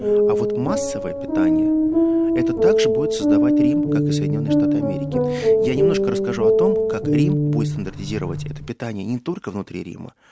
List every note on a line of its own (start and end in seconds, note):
0.00 0.64 G#3
0.65 1.28 C#4
1.28 1.91 D#4
1.92 2.56 E4
2.57 3.20 A3
3.20 3.84 D4
3.84 4.47 D3
4.47 4.79 D4
4.79 5.11 C#4
5.12 5.41 B3
5.41 5.73 A3
5.76 6.37 G3
6.37 7.01 A3
7.03 7.67 D3